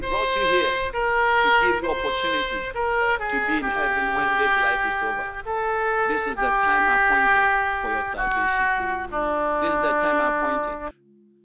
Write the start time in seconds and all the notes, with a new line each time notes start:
0.02 C5
0.93 A#4
1.82 C5
2.74 A#4
3.19 G#4
3.61 G4
5.45 A4
6.36 G4
8.16 F#4
9.11 D4